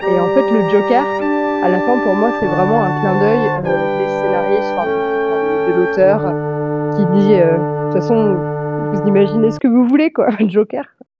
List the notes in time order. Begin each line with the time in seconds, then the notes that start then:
0.00 G3 G4 D5 A#5
1.19 D4 A5
2.40 D3 F#4
3.04 C5
3.61 G3 D4 B4 G5
4.80 A3 C#4 A4
5.99 D3 D4 F#5